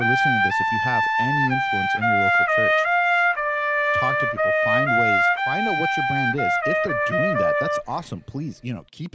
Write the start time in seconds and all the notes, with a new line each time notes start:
0.00 G5
0.50 A5
1.50 G5
2.01 F5
2.47 D#5
2.84 F5
3.35 D5
4.36 D#5
4.86 F5
5.36 G5
6.37 F5
6.62 D#5
6.88 D5
7.10 D#5
7.34 D5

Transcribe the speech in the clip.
are listening to this, if you have any influence in your local church, talk to people, find ways, find out what your brand is. If they're doing that, that's awesome. Please, you know, keep